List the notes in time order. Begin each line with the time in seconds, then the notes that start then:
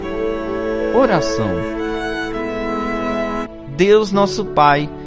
0.00 A3 E4 C#5
1.78 F#5
2.32 G#3 B3 E5